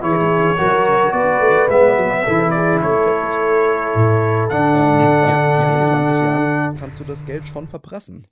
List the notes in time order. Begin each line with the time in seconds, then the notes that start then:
0.00 E3 E4 G#4 C#5
0.57 F#3 F#4 A#4
1.12 B3 B4 D5
1.40 A3
1.68 G#3 B3 E5
1.97 F#3
2.24 E3 E4 A4
2.50 G#4 D5
2.82 A3 A4 C#5
3.94 A2
4.49 D3 D4 F#5